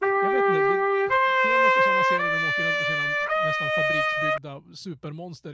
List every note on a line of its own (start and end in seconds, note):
0.01 1.09 G4
1.09 2.18 C5
2.18 3.27 D5
3.28 4.37 D#5